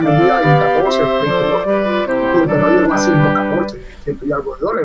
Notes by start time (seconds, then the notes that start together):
0.00 D4 A4 D5 F5
0.18 C4
0.41 B3 G4
0.83 C4 C5 E5
1.24 F3 A4 D5
1.64 G3 G4 B4
1.85 F4
2.04 C3 E4 G4 C5
2.45 F#3 D4 A4 D5
2.89 G3 G4 B4